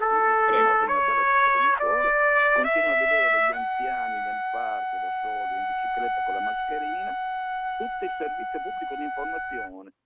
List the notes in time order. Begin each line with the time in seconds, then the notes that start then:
0.00 A4
0.88 C#5
1.79 D5
2.64 E5
3.53 F#5